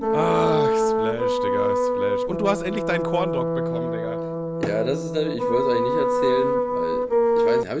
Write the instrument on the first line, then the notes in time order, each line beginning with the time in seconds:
bassoon
0.00 A3
1.16 B3
2.27 E3
5.37 B3
7.09 A#3